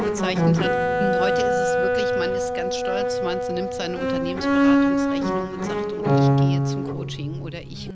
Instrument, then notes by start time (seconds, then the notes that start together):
double bass
0.00 G#3
0.18 F#3
0.37 E3
0.60 B3
3.96 C4
4.39 C#4
5.22 F#3
5.65 G#3
6.05 C#3